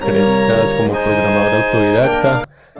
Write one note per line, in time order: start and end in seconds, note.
0.00 0.89 G3
0.00 0.91 A#3
0.00 0.91 C#5
0.00 0.89 A#5
0.89 2.00 G#3
0.89 2.04 D#4
0.89 2.02 C5
0.89 2.01 G#5
2.01 2.44 A#3
2.01 2.44 D4
2.01 2.44 A#4
2.01 2.23 G5
2.24 2.44 F5